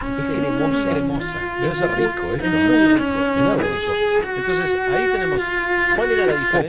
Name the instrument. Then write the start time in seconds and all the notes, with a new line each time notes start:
cello
0.01 C#4
1.19 F4
2.40 D#4
2.98 C#4
3.62 G#4
4.22 F#4
5.38 F4
5.98 F#4
6.31 F4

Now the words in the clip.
¿viste? Es cremosa. Es cremosa. Y Debe es ser muy- rico esto, Es ¿eh? muy rico. es Mirá muy vos. rico. Entonces, ahí tenemos. ¿Cuál era la Como diferencia?